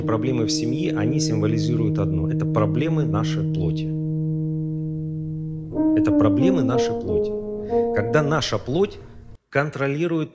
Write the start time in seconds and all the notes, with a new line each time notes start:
0.00 D#3
5.75 D#4
6.07 D4
6.39 C4
6.71 A#3
7.07 G#3
7.69 A#3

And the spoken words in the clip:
проблемы в семье, они символизируют одно. Это проблемы нашей плоти. Это проблемы нашей плоти. Когда наша плоть контролирует